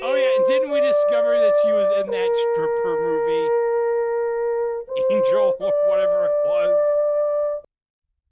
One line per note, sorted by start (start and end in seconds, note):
0.00 0.68 C5
0.68 2.07 D5
2.07 4.86 A#4
4.87 5.57 C5
5.60 7.65 D5